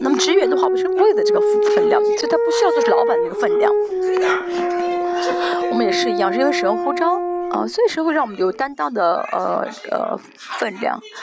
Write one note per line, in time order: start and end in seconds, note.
0.00 1.09 F#4
1.09 2.19 G#4
2.19 3.30 A#4
3.33 3.87 G#4
3.87 4.40 F#4
4.40 7.74 F4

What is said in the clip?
那么职员的话，不是不会的这个分量，所以他不需要做是老板那个分量。我们也是一样，是因为神呼召啊，所以神会让我们有担当的呃呃分量。